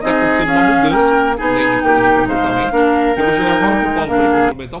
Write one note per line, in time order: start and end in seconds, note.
0.00 0.45 C4
0.00 0.46 D#4
0.00 0.91 G#4
0.00 0.45 D#5
0.45 0.90 C#4
0.45 1.36 C#4
0.45 0.90 F5
0.90 1.39 A#3
0.90 1.36 A#4
0.90 1.35 G5
1.37 1.83 B3
1.37 2.70 D#4
1.37 1.82 G#4
1.37 1.82 G#5
1.82 2.26 A#3
1.82 2.28 G4
1.82 2.27 G5
2.26 2.71 G#3
2.26 2.72 C5
2.26 3.16 F5
2.70 3.16 A#3
2.70 3.15 D4
2.70 4.30 A#4
3.16 3.39 D#3
3.16 4.07 D#4
3.16 4.06 G5
3.40 3.60 F3
3.60 3.83 G3
3.83 4.06 G#3
4.07 4.52 A#3
4.07 4.52 D4
4.07 4.52 F5
4.31 4.52 G#4